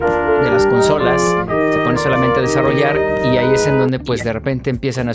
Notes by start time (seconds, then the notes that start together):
0.00 A#3 D4 F4 A#4
0.24 A3
0.47 G3 G4
0.75 D#4
0.94 F3 F4 G#4 D5
1.47 D#3 G4 A#4 D#5
1.94 A#3 F4 D5
2.41 D#3 G4 D#5
2.91 G3 D#4
3.40 G#3 G#4 B4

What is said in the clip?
de las consolas, se pone solamente a desarrollar y ahí es en donde pues de repente empiezan a